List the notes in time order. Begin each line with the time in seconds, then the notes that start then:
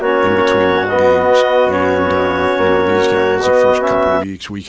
0.00 A#3 C#4 F#4 C#5
0.87 B3 D#5
1.70 C#4 C#5
2.57 A#3
3.41 B3 D#5
3.79 C#4 E5